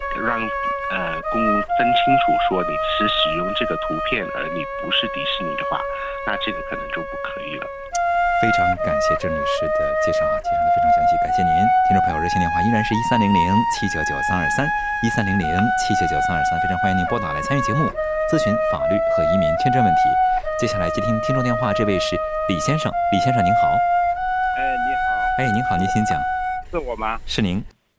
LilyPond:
\new Staff \with { instrumentName = "flute" } { \time 4/4 \tempo 4 = 72 cis''4. dis''8 f''4 dis''4~ | dis''4 cis''2.~ | cis''4. f''4 dis''8 cis''8 dis''8~ | dis''8 f''4 fis''4 gis''4 ais''8~ |
ais''8 gis''2 fis''4.~ | fis''8 cis''4 dis''4 e''4 fis''8~ | fis''8 dis''2. f''8~ | f''4 fis''2. | }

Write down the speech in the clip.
让呃公分清楚，说你是使用这个图片，而你不是迪士尼的话，那这个可能就不可以了。非常感谢郑女士的介绍啊，介绍的非常详细，感谢您。听众朋友，热线电话依然是一三零零七九九三二三一三零零七九九三二三，非常欢迎您拨打来参与节目，咨询法律和移民签证问题。接下来接听听众电话，这位是李先生，李先生您好。哎，你好。哎，您好，您请讲。是我吗？是您。